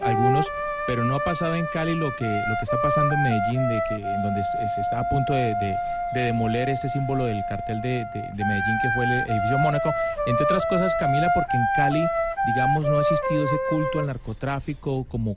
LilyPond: \new Staff \with { instrumentName = "flute" } { \time 4/4 \tempo 4 = 136 g'4 d''2.~ | d''4 f''4 d''4 g''8 f''8 | e''4 f''2.~ | f''1~ |
f''2. g''4~ | g''4 f''4 e''4 d''4 | e''4 f''4 g''4 e''4 | g''4 d''4 c''2 | }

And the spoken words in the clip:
algunos, pero no ha pasado en Cali lo que, lo que está pasando en Medellín, de que en donde se está a punto de, de- de demoler este símbolo del cartel de, de- de Medellín que fue el edificio Mónaco. Entre otras cosas, Camila, porque en Cali, digamos, no ha existido ese culto al narcotráfico, como,